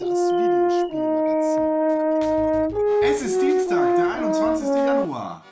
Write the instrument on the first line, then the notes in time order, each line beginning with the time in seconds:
horn
0.00 F4
0.89 D#4
2.72 G#4
3.23 F#4
3.66 F4
4.15 D#4
4.59 C#4